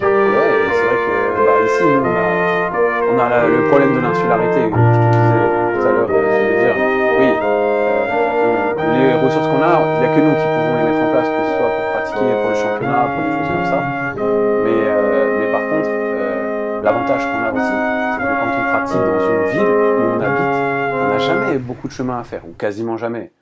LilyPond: <<
  \new Staff \with { instrumentName = "trumpet" } { \time 4/4 \tempo 4 = 89 d''2 c''4 dis''4 | d''8 c''2~ c''8 ais'4~ | ais'4 dis''2 f''4~ | f''4 g''2.~ |
g''2 fis''4 f''4~ | f''4 dis''2.~ | dis''4 f''4 fis''4 f''4 | dis''2 f''2 | }
  \new Staff \with { instrumentName = "horn" } { \time 4/4 ais'2 c''4 a'4 | ais'2 a'4 f'4~ | f'4 dis'8 f'8 g'4 c''4 | ais'1~ |
ais'2 c''4 gis'4~ | gis'1~ | gis'1 | ais'4 gis'2. | }
  \new Staff \with { instrumentName = "trombone" } { \time 4/4 g'4 f'2.~ | f'4 g'4 f'8 dis'8 d'4~ | d'8 c'8 ais4 dis'2 | d'4 dis'2.~ |
dis'2. cis'4~ | cis'4 c'2.~ | c'4 cis'4 dis'4 cis'4~ | cis'4 c'4 cis'4 c'4 | }
  \new Staff \with { instrumentName = "tuba" } { \time 4/4 g8 a8 ais4 a4 f4 | ais4 dis4 f4 ais,4 | ais8 gis8 g4 c'8 ais8 gis4 | ais4 dis2. |
dis'4 cis'4 gis4 cis8 dis8 | f8 cis8 gis2.~ | gis4 cis'4 c'4 cis'4 | fis4 gis4 cis2 | }
>>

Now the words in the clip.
Et ouais, et c'est vrai que bah ici, nous, on a, enfin, on a le problème de l'insularité que je te disais tout à l'heure, euh, c'est de dire, oui, euh, les ressources qu'on a, il n'y a que nous qui pouvons les mettre en place, que ce soit pour pratiquer, pour le championnat, pour les choses comme ça. Mais, euh, mais par contre, l'avantage qu'on a aussi, c'est que quand on pratique dans une ville où on habite, on n'a jamais beaucoup de chemin à faire, ou quasiment jamais.